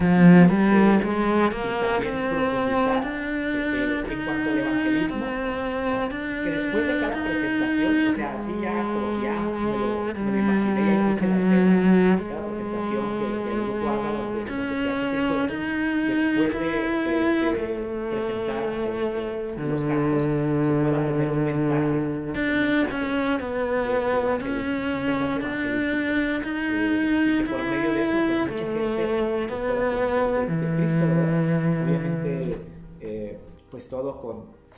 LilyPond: \new Staff \with { instrumentName = "cello" } { \time 4/4 \tempo 4 = 59 f8 g8 gis8 ais8 c'4 d'4 | dis'4 c'4 d'4 dis'4 | gis2 g4 fis4 | gis2~ gis16 cis'4 dis'8.~ |
dis'16 e'4 a2 d8.~ | d2 d'8 cis'8 b4 | cis'4 d'4 dis'4 e'4 | a4 b4 e2 | }